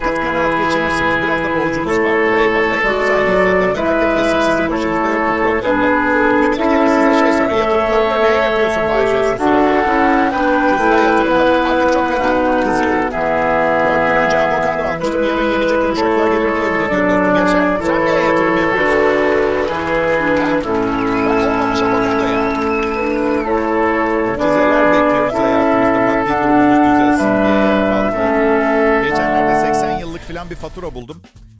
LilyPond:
<<
  \new Staff \with { instrumentName = "flute" } { \time 4/4 \tempo 4 = 64 b'2 cis''4 d''4 | e''4 cis''4 b'8 a'8 e''4~ | e''2 fis''4 g''4 | fis''2 e''2 |
b'4 cis''4 d''4 cis''4 | b'2 a'2~ | a'8 b'8 cis''4 d''4 e''4 | fis''4 e''2 fis''4 | }
  \new Staff \with { instrumentName = "oboe" } { \time 4/4 gis'2 a'2 | b'4 a'4 gis'4 a'4 | cis''2 a'4 b'4~ | b'4. a'8 gis'2 |
b'4 a'4. gis'8 a'4~ | a'4 gis'4 e'2~ | e'4 a'4 gis'4 a'4~ | a'4 b'4 a'2 | }
  \new Staff \with { instrumentName = "clarinet" } { \time 4/4 e'2. fis'4 | e'2 d'4 e'4 | a'4. g'8 fis'8 e'8 d'8 e'8~ | e'4 dis'4 b2 |
e'2 d'4 e'4 | fis'4 e'8 d'8 cis'2~ | cis'8 d'8 e'4 d'4 e'4 | d'2 cis'4 a4 | }
  \new Staff \with { instrumentName = "bassoon" } { \time 4/4 e2 a4 gis8 fis8 | gis4 a4 b4 cis'4 | a2 d'8 cis'8 b8 a8 | b4 b,4 e2 |
gis4 a8 gis8 fis4 e4 | d4 e4 a,2 | a2 b4 cis'4 | d'4 g4 a4 d4 | }
>>